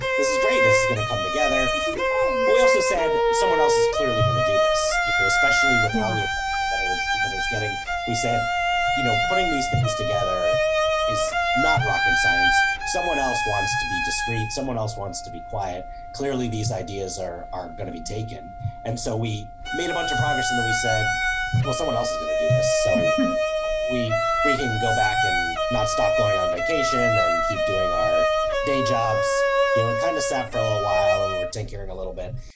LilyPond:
\new Staff \with { instrumentName = "violin" } { \time 4/4 \tempo 4 = 61 c''4 dis''4 c''4 ais'4 | dis''4 f''4 g''2 | f''2 dis''4. f''8 | g''4 gis''2 f''4~ |
f''1 | fis''2 dis''2~ | dis''8 e''8 fis''4 dis''4 e''4 | dis''4 cis''2 dis''4 | }